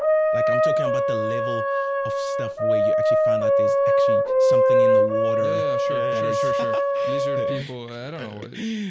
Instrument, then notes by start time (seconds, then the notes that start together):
horn
0.00 D#5
0.84 C#5
2.57 D#5
3.41 C#5
4.26 C5
5.09 C#5